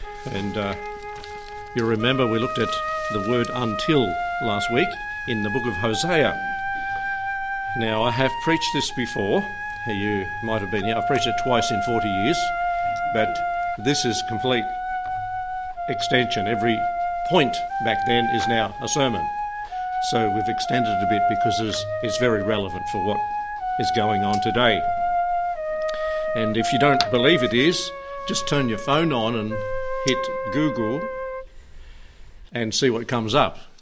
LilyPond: \new Staff \with { instrumentName = "flute" } { \time 4/4 \tempo 4 = 61 gis'2 dis''2 | f''4 gis''4 g''2 | ais''4 gis''2 f''4~ | f''2 fis''2 |
f''2 g''4 gis''4 | fis''4 f''4 dis''4 gis''4 | fis''4 f''4 dis''4 f''8 dis''8 | cis''2 c''2 | }